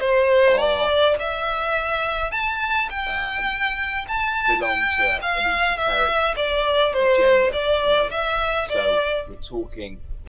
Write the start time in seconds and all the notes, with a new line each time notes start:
0.00 C5
0.57 D5
1.19 E5
2.31 A5
2.90 G5
4.08 A5
4.61 G5
5.22 F5
5.77 E5
6.36 D5
6.93 C5
7.52 D5
8.10 E5
8.69 D5